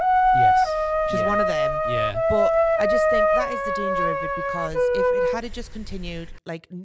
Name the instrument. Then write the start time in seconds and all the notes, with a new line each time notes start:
flute
0.00 F#5
0.64 D#5
2.13 E5
2.77 D#5
3.39 C#5
4.73 B4